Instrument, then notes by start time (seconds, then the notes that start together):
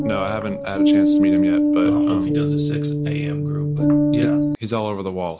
tuba
0.00 C#4
0.75 D4
2.26 D3
3.79 D4